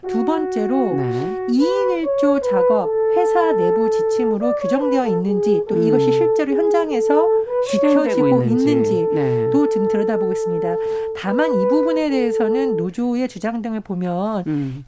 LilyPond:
\new Staff \with { instrumentName = "horn" } { \time 4/4 \tempo 4 = 149 fis'1 | b'4 cis''4 b'4 a'4~ | a'2. d''8 cis''8 | b'8 a'8 gis'4 a'2 |
gis'4 a'4. b'8 cis''4 | b'4 a'2.~ | a'1 | b'2 a'2 | }